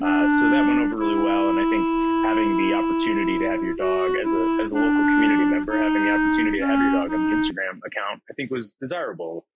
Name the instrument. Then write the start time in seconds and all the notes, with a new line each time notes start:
clarinet
0.00 D4
0.97 E4
3.77 F#4
4.21 E4
4.71 D4
5.66 D#4
6.57 C#4
7.05 D#4